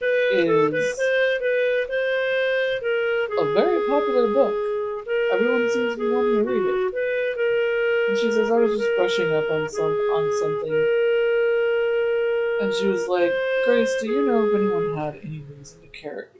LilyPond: \new Staff \with { instrumentName = "clarinet" } { \time 4/4 \tempo 4 = 128 b'4 a'8 b'8 c''4 b'4 | c''2 ais'4 gis'4~ | gis'2~ gis'8. ais'4~ ais'16~ | ais'8. gis'4 fis'4 b'4 ais'16~ |
ais'2~ ais'16 gis'8 ais'4~ ais'16~ | ais'8. gis'2 ais'4~ ais'16~ | ais'1 | c''2 gis'2 | }